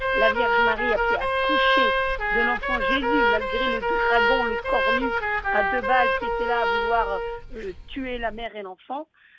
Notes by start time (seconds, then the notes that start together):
0.00 C5
0.34 A#4
0.77 G#4
0.96 A#4
1.20 C5
2.19 G#4
2.61 C#5
2.78 C5
3.01 A#4
3.40 C5
3.81 A#4
4.64 C5
5.01 A#4
5.20 G#4
5.43 G4
5.82 C5
6.20 A#4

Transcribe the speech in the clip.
La Vierge Marie a fait accoucher de l'enfant Jésus, malgré le dragon, le cornu à deux balles qui était là à vouloir euh, tuer la mère et l'enfant.